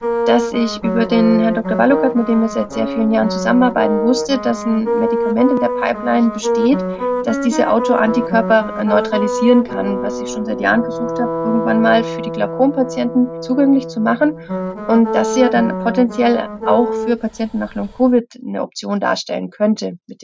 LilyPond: \new Staff \with { instrumentName = "bassoon" } { \time 4/4 \tempo 4 = 112 ais4 gis8 fis8 f4 fis8 dis8 | gis4 cis4 fis4 dis4 | gis4 ais4 b4 gis4 | ais8 fis8 b8 cis'8 dis'8 b8 e8 fis8 |
gis8 a8 b4 b,2 | e1~ | e2. fis8 gis8 | a4 fis4 gis4 a4 | }